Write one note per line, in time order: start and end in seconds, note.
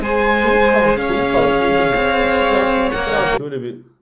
0.00 0.96 G#3
0.00 2.92 G#4
0.00 0.99 C5
0.00 0.97 G#5
0.96 1.93 C#4
0.96 3.37 C#5
0.96 2.90 F5
1.94 2.91 C4
2.90 3.37 A#3
2.90 3.37 A#4
2.90 3.37 F#5